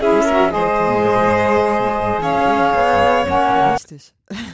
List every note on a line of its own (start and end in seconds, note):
0.00 0.53 C#4
0.00 0.27 E4
0.00 0.24 G#4
0.00 0.50 E5
0.24 0.49 F#4
0.24 0.50 A#4
0.49 2.21 G#3
0.49 3.23 G#4
0.49 2.22 C5
0.49 2.20 D#5
2.21 2.73 C#4
2.21 3.78 C#5
2.21 3.26 F5
2.74 3.26 B3
3.25 3.78 A#3
3.25 3.77 C#4
3.25 3.78 F#5